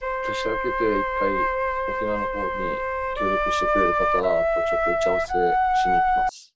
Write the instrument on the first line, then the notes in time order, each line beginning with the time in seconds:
flute
0.00 C5
3.16 D5
4.22 E5
5.27 F#5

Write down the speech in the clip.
年明けて一回沖縄の方に協力してくれる方とちょっと打ち合わせしに行きます。